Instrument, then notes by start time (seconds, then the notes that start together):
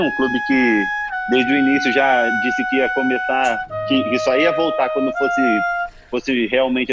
clarinet
0.00 G#5
1.09 F#5
3.69 D#5
5.14 F5